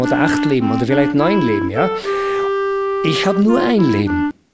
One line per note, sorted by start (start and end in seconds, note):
0.00 0.57 D4
0.57 0.85 C4
0.86 1.15 D4
1.15 1.72 E4
1.72 2.01 A4
2.03 3.45 G4
3.45 3.74 F4
3.74 4.03 E4
4.03 4.31 D4